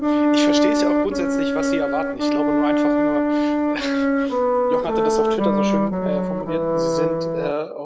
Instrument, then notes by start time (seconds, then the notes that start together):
bassoon
0.00 D4
1.09 C#4
2.17 D4
3.78 C#4
4.29 B3
4.87 A3
5.37 G3
5.90 F#3
6.44 E3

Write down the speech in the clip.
Ich verstehe es ja auch grundsätzlich, was sie erwarten. Ich glaube nur einfach nur, äh, Jochen hatte das auf Twitter so schön äh, formuliert, sie sind äh,